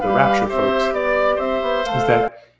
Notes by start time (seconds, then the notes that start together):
0.00 G3 G4 B4 F5
0.48 C4 C5 E5
0.92 B3 D5
1.35 C4 C5 E5
1.61 B3
1.85 A3 A4 F5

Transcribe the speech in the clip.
the rapture folks, is that